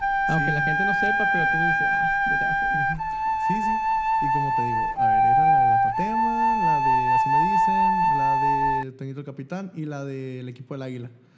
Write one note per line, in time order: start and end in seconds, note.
0.00 2.95 G5
2.97 4.94 A5
4.95 5.92 G5
5.92 8.83 A5